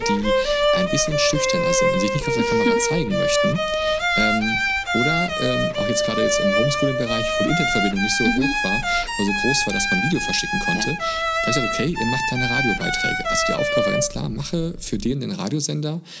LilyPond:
\new Staff \with { instrumentName = "violin" } { \time 4/4 \tempo 4 = 136 ais'8 c''8 d''4 dis''8 d''8 c''4~ | c''4 ais'2 d''4 | dis''4 f''4 g''4 f''4 | dis''4 d''2. |
dis''4 f''4 g''4 gis''4 | f''8 ais''8 gis''4 g''4 gis''4~ | gis''4 e''2 a''4 | g''4 fis''4 e''8. d''4~ d''16 | }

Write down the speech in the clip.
die ein bisschen schüchterner sind und sich nicht auf der Kamera zeigen möchten, ähm, oder ähm, auch jetzt gerade jetzt im Homeschooling-Bereich, wo die Internetverbindung nicht so mhm. hoch war, also groß war, dass man Video verschicken konnte, ja. Da habe ich gesagt, okay, ihr macht deine Radiobeiträge. Also die Aufgabe war ganz klar, mache für den, den Radiosender